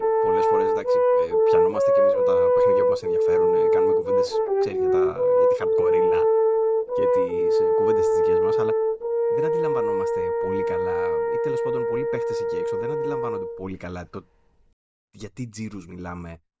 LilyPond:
\new Staff \with { instrumentName = "horn" } { \time 4/4 \tempo 4 = 140 a'2 b'4 a'4 | cis''4 b'2 a'4~ | a'4. b'8 a'8 g'8 fis'4 | b'4 a'2. |
b'4 a'2.~ | a'4 ais'2.~ | ais'1~ | ais'1 | }